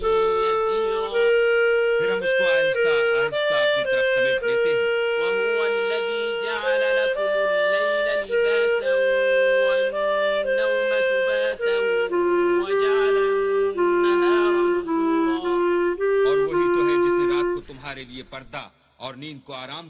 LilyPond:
\new Staff \with { instrumentName = "clarinet" } { \time 4/4 \tempo 4 = 109 a'2 ais'2 | c''4 ais'4 d''4 c''4 | ais'1 | c''4 d''2 ais'4 |
c''2 d''4 c''4~ | c''4 ais'4 f'4 g'4~ | g'4 f'2 e'4 | f'4 g'4 f'2 | }